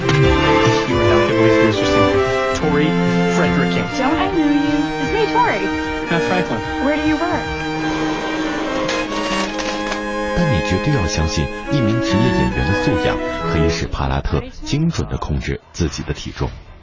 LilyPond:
<<
  \new Staff \with { instrumentName = "violin" } { \time 4/4 \tempo 4 = 139 c''2 d''4 c''4 | d''4 e''4 f''2~ | f''2 g''2~ | g''2 gis''4 g''4~ |
g''1~ | g''8 gis''8 ais''4 gis''2~ | gis''1 | a''4 gis''4 fis''8 e''4. | }
  \new Staff \with { instrumentName = "violin" } { \time 4/4 g'4 a'4 b'4 a'4 | g'2 a'2~ | a'4 ais'2.~ | ais'1~ |
ais'1 | c''4 cis''4 c''2~ | c''2. cis''4~ | cis''4 b'2. | }
  \new Staff \with { instrumentName = "viola" } { \time 4/4 e'2 f'4 e'4 | d'4 c'2.~ | c'4 d'4 dis'2~ | dis'2 ais4 dis'4~ |
dis'1~ | dis'1~ | dis'2. e'4~ | e'4 dis'2 gis'4 | }
  \new Staff \with { instrumentName = "cello" } { \time 4/4 c'4 a4 gis4 a4 | b4 c'4 f2~ | f4 ais4 dis2~ | dis4 dis'4 d'4 dis'4~ |
dis'4 dis2 dis'8 d'8 | c'8 ais8 gis8 g8 gis2~ | gis2. cis'4 | fis4 b2 e4 | }
>>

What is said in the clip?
You are not going to believe who was just in here. Tori Frederick King. Don't I know you? It's me, Tori. Matt Franklin. Where do you work? 但你绝对要相信，一名职业演员的素养可以使帕拉特精准的控制自己的体重。